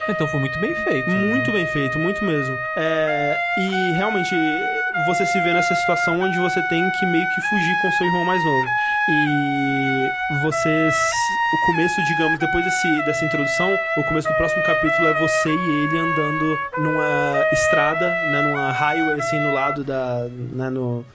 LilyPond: \new Staff \with { instrumentName = "trumpet" } { \time 4/4 \tempo 4 = 97 dis''1~ | dis''4 f''4 fis''2 | f''2 fis''2 | gis''4 ais''4 gis''4 fis''4~ |
fis''4 e''4 ais''4 gis''4 | fis''4 e''2 dis''4 | e''8 dis''8 cis''2 b'4 | dis''4 e''4 fis''4 e''4 | }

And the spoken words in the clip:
Então foi muito bem feito. Muito bem feito, muito mesmo. É, e realmente você se vê nessa situação onde você tem que meio que fugir com seu irmão mais novo. E vocês. O começo, digamos, depois desse, dessa introdução, o começo do próximo capítulo é você e ele andando numa estrada, né, numa highway, assim, no lado da. Né, no,